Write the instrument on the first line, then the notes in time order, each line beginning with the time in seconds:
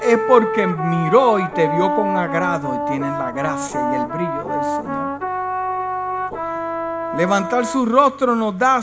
trombone
0.00 A4
0.77 F#4
1.52 D4
2.24 C#4
2.61 D4
2.99 E4
3.33 C#4
3.72 D4
4.08 E4
4.46 D4
4.85 C#4
5.21 F#4
6.34 E4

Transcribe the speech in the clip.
es porque miró y te vio con agrado y tienes la gracia y el brillo del Señor. Levantar su rostro nos da